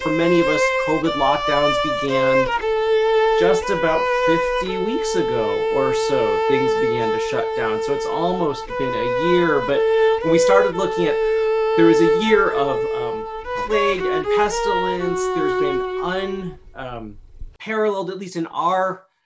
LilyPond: \new Staff \with { instrumentName = "violin" } { \time 4/4 \tempo 4 = 116 c''2 d''2 | c''8. ais'16 a'2 b'4~ | b'4 a'2.~ | a'1~ |
a'8. b'2 a'4 b'16~ | b'8. a'2.~ a'16~ | a'2 b'8 cis''8 fis'8 gis'8 | ais'4 fis'2. | }